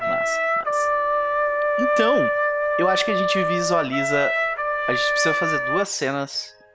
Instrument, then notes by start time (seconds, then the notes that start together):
trumpet
0.00 E5
0.65 D5
3.91 E5
4.57 D5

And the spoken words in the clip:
massa, massa. Então, eu acho que a gente visualiza. A gente precisa fazer duas cenas